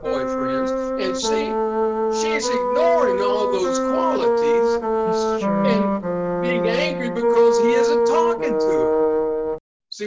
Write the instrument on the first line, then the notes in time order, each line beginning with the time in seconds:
bassoon
0.03 C4
1.22 A3
2.40 B3
3.62 C4
4.20 A#3
4.80 A3
5.39 G3
6.01 F3
7.20 A#3
8.37 D#3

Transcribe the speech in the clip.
boyfriends. And see, she's ignoring all those qualities That's true. and being angry because he isn't talking to her. See